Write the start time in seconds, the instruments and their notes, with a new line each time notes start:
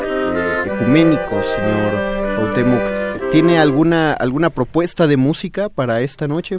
0.00 cello D#4, clarinet G4, flute D#5
0.07 bassoon C4
0.32 cello F4, clarinet A4
0.64 bassoon G3, cello G4, clarinet B4, flute D5
0.94 bassoon F3
1.28 bassoon D#3, clarinet C5, flute D#5
1.60 bassoon F3
1.93 bassoon G3, flute D5
2.22 cello D4, clarinet B4
2.41 clarinet A4
2.52 cello G4, clarinet B4
2.88 cello F4
3.18 bassoon C3, cello E4, clarinet G4, flute C5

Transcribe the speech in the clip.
eh, ecuménicos, señor Cuauhtémoc. ¿Tiene alguna alguna propuesta de música para esta noche?